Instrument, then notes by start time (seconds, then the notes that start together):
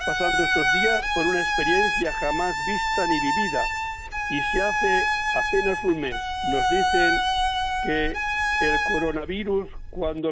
violin
0.00 F#5
1.02 G#5
2.04 A5
4.11 G#5
6.11 F#5
8.13 G#5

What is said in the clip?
pasando estos días por una experiencia jamás vista ni vivida y si hace apenas un mes nos dicen que el coronavirus, cuando